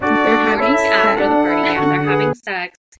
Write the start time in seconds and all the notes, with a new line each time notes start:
0.00 D4 F#4 A4 D5
0.57 C#4 E4 E5
1.16 D4 F#5
1.48 E4
1.76 D3 F#4
2.05 G#4 B4